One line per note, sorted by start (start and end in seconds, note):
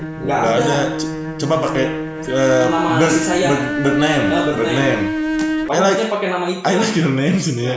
0.00 2.25 D#3
2.25 3.38 D#4
3.41 4.53 D4
4.53 5.66 D#4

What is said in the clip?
nggak Nggak ada, C- Coba pakai uh, Nama bird, kasih sayang. bird, bird name. Ah, bird name. I like- pakai nama itu I like your name sini ya.